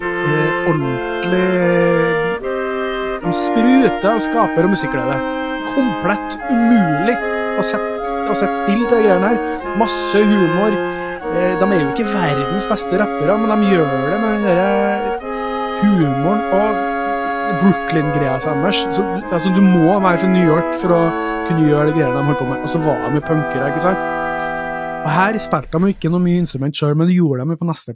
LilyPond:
<<
  \new Staff \with { instrumentName = "flute" } { \time 4/4 \tempo 4 = 75 c''4 f''2 dis''4 | f''4 g''2 gis''4 | f''4 dis''4 f''4 fis''4 | gis''2 fis''2 |
f''2 fis''4 gis''4 | f''2. fis''4 | gis''8 fis''8 e''4 fis''2~ | fis''4 e''2. | }
  \new Staff \with { instrumentName = "oboe" } { \time 4/4 a'4 c''4 d''4 c''4 | ais'2 c''2 | gis'2 cis''2 | c''2 cis''4 dis''4 |
cis''2. dis''4 | cis''1 | c''4 gis'4 cis''4 b'4~ | b'8 a'8 g'2. | }
  \new Staff \with { instrumentName = "clarinet" } { \time 4/4 f'2 ais'4 g'4 | f'4 dis'2. | cis'4 gis'2 cis'8 dis'8 | f'2 dis'8 cis'8 gis'4~ |
gis'2 ais'4 gis'4~ | gis'2. cis'4 | dis'4 e'2. | dis'4 b2. | }
  \new Staff \with { instrumentName = "bassoon" } { \time 4/4 f4 a4 ais4 c'4 | d'4 dis'4 c'4 gis4 | cis'4 c'4 cis'4 ais4 | gis4 f4 ais4 c'4 |
cis'4 c'4 ais4 c'4 | cis'2~ cis'8 b8 ais4 | gis4 cis'8 b8 a4 b4 | b,4 e2. | }
>>